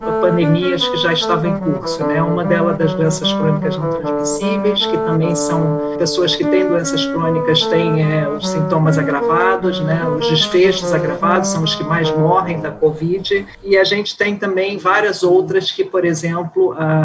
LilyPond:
\new Staff \with { instrumentName = "bassoon" } { \time 4/4 \tempo 4 = 150 a4 d'8 cis'8 b4 a8 g8 | fis8 e8 d4 g4 fis4 | g4 fis8 e8 d4 g4 | a4 d2. |
d'4 cis'4 b4 a4 | gis4 fis4 cis'4 ais4 | fis4 b8 ais8 gis8 fis8 f4 | g4 gis4 dis4 gis,4 | }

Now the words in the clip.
pandemias que já estavam em curso, né? Uma delas das doenças crônicas não transmissíveis, que também são pessoas que têm doenças crônicas têm é, os sintomas agravados, né? Os desfechos agravados são os que mais morrem da Covid. E a gente tem também várias outras que, por exemplo,